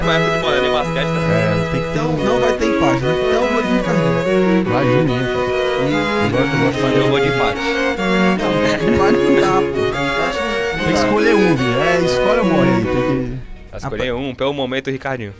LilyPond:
<<
  \new Staff \with { instrumentName = "violin" } { \time 4/4 \tempo 4 = 145 e''4 dis''4 e''2~ | e''4~ e''16 dis''4 cis''4 dis''8.~ | dis''16 e''8 dis''8 cis''2 b'8.~ | b'16 dis''2 f''4 fis''8.~ |
fis''16 dis''4 f''4 fis''4 f''8.~ | f''16 dis''4 cis''2~ cis''16 dis''8 | f''4 fis''2 gis''4 | fis''8 e''8 dis''4 cis''4 b'4 | }
  \new Staff \with { instrumentName = "violin" } { \time 4/4 b'1~ | b'2~ b'16 gis'8 ais'8 b'8.~ | b'2~ b'16 ais'4 fis'8.~ | fis'16 b'2. ais'8.~ |
ais'16 gis'2 ais'8 c''8 cis''8.~ | cis''16 c''4 gis'2~ gis'8. | cis''2 c''4 gis'4 | cis''4 b'4. ais'8 fis'4 | }
  \new Staff \with { instrumentName = "viola" } { \time 4/4 gis'4 fis'4 gis'2~ | gis'4~ gis'16 fis'4 e'4 fis'8.~ | fis'16 b4 gis'4 fis'8 e'8 dis'8.~ | dis'16 fis'2 gis'4 cis'8.~ |
cis'16 dis'4 cis'2 ais8.~ | ais16 dis'4 f'2~ f'16 fis'8 | gis'4 ais'4 dis'4 e'4 | fis'2 e'4 dis'4 | }
  \new Staff \with { instrumentName = "cello" } { \time 4/4 e4 b4 e2~ | e4~ e16 b4 cis'4 b8 a16~ | a16 gis8 fis8 e4 fis4 b,8.~ | b,16 b4 ais4 gis4 ais8.~ |
ais16 c'4 cis'4 ais4 fis8.~ | fis16 gis4 cis2~ cis8. | cis'8 c'8 ais4 gis4 cis'8 b8 | ais4 b4 fis4 b,4 | }
>>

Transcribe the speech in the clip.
É, mas é futebol, não é nem basquete, né? É, tem que ter Então um... não vai ter empate, né? Então eu vou de Ricardinho. Vai, Juninho, cara. E, Eu e gosto- eu gosto mais do Eu vou de empate. Não, empate não dá, pô. No empate não, não Tem que dá. escolher um, Vini. É, escolhe ou morre aí. Tem que... Vai escolher um, pelo momento, o Ricardinho.